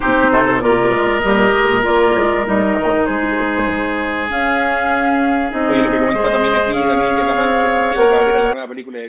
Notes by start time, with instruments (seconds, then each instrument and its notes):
0.00 bassoon C4, clarinet D#4, oboe G4, flute C5
0.32 oboe A4
0.60 bassoon A#3, clarinet F4, oboe A#4, flute D5
0.89 bassoon G#3
1.19 bassoon G3, clarinet G4, flute D#5
1.52 bassoon G#3
1.82 bassoon A#3, clarinet F4, flute D5
2.16 bassoon G#3
2.45 bassoon G3, clarinet D#4, flute D#5
2.78 bassoon D#3
3.05 bassoon G#3, oboe G#4, flute C5
4.28 clarinet C#4, bassoon C#4, flute F5
5.50 bassoon C4, clarinet D#4, flute D#5
6.13 bassoon G#3, clarinet G#4, oboe C5
6.72 bassoon C#4, oboe C#5, flute F5
7.34 bassoon C4
7.94 bassoon A#3, clarinet A#4, flute F#5